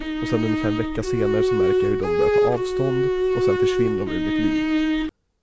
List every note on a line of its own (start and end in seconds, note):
0.00 1.01 D#4
1.03 2.02 F#4
2.02 2.53 G#4
2.55 4.06 F#4
4.06 5.08 D#4